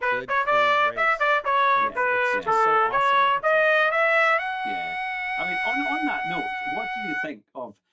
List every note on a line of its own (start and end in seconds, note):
0.01 0.25 B4
0.28 0.46 C#5
0.46 0.94 D5
0.96 1.19 E5
1.19 1.43 D5
1.44 1.93 C#5
1.95 2.44 B4
2.46 2.91 A4
2.91 3.40 C#5
3.42 3.91 D#5
3.91 4.38 E5
4.38 7.31 F#5